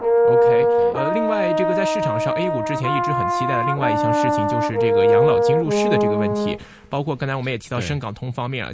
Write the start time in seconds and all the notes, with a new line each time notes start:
0.00 A#3
0.95 D#4
2.83 F4
3.80 D4
4.72 A#3
5.64 G#3